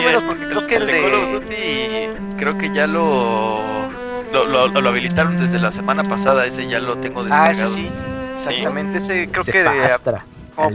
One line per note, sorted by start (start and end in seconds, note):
0.00 0.36 E4
0.36 0.70 D4
0.70 1.41 C4
1.43 2.14 A3
2.18 3.55 G3
3.55 3.91 C4
3.93 4.24 B3
4.24 4.60 A3
4.62 4.98 G3
5.02 5.71 F3
5.71 6.43 G3
6.43 7.14 C3
7.14 7.84 G3
7.84 8.55 C4
8.56 9.27 G3